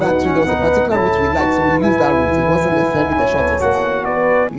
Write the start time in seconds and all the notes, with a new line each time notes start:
0.00 B3 D#4 F#4 F#5
0.23 C#4
0.45 B3 D#4 B4
0.90 C#4 E4 A4 A5
1.35 D#4 F#4 B4
1.80 E4 G#5
2.28 E3
2.69 E4
2.96 D#4
3.15 C#4 C#5
3.38 B3
3.60 A#3 F#4 F#5
4.04 B3 B4 D5